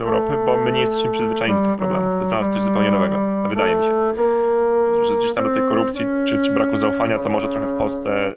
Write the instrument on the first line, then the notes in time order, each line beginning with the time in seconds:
bassoon
0.04 A3
1.46 G3
1.78 F#3
2.39 G3
3.54 A3
4.16 A#3
5.35 C4
5.93 C#4
7.13 C#3